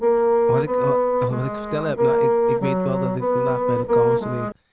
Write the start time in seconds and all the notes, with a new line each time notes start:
0.00 A#3
0.65 B3
1.29 G#3
1.96 A#3
2.60 F#3
3.19 B3
3.88 A#3
4.19 G#3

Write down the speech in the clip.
Wat ik, wa- wat ik vertellen heb, nou, ik, ik weet wel dat ik vandaag bij de counseling